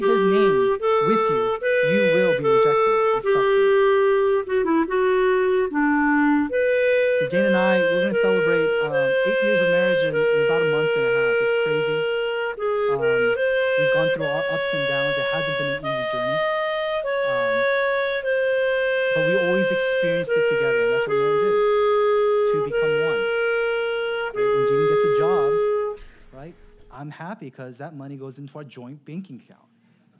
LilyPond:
\new Staff \with { instrumentName = "clarinet" } { \time 4/4 \tempo 4 = 74 g'4 a'4 b'4 a'4 | g'4. fis'16 e'16 fis'4 d'4 | b'4 c''4 ais'4 c''4~ | c''8 ais'2. gis'8 |
ais'8 c''4 cis''2 dis''8~ | dis''4 cis''4. c''4.~ | c''4 ais'4 gis'2 | ais'2 gis'2 | }